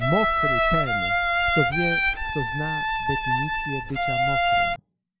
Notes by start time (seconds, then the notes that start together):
0.00 E5
0.86 F5
1.72 G5
2.15 A5
3.95 F5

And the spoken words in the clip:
mokry ten, kto wie, kto zna definicję bycia mokrym.